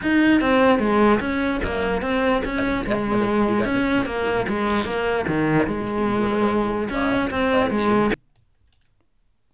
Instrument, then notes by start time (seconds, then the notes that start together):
cello
0.02 D#4
0.40 C4
0.79 G#3
1.20 C#4
1.63 A#3
2.01 C4
2.44 C#4
2.85 G#3
3.64 C#4
4.05 A#3
4.48 G#3
4.84 A#3
5.27 D#3
5.67 G#3
6.89 C#4
7.30 C4
7.70 G#3